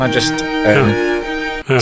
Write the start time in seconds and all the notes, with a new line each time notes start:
0.00 D#3 D#4 A#4 G5
0.40 D#4
0.81 D4 F4 G#5
1.21 D#4 G5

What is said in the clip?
mae'n just... Um, no. Yeah.